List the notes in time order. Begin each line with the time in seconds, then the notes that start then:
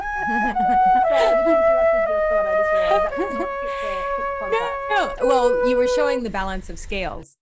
0.00 G#5
0.53 F#5
1.03 E5
2.05 D#5
3.10 C#5
5.19 B4